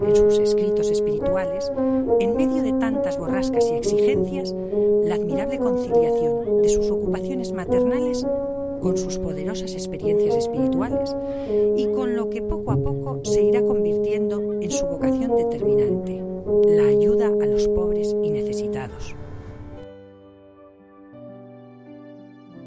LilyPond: \new Staff \with { instrumentName = "tuba" } { \time 4/4 \tempo 4 = 102 gis2 cis'4 c'8 ais8 | c'4 cis'8 c'8 ais8 gis8 fis4 | gis4 cis'8 b8 ais4 gis4 | fis4 b4 cis'4 fis4~ |
fis4 gis8 ais8 c'8 cis'4 gis8~ | gis4. cis4 gis4.~ | gis4 cis'8 c'8 ais8 gis8 fis4 | gis1 | }